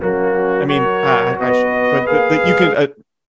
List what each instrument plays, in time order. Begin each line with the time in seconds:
0.00 tuba F#3, trombone A#3, horn C#4, trumpet F#4
0.67 trombone F#4, horn A#4, trumpet C#5
1.37 tuba B3, horn B4, trumpet D#5
2.06 tuba A#3, trombone G#4, trumpet F5
2.43 tuba G#3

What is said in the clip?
i mean i I- i shouldn't but but that you can uh,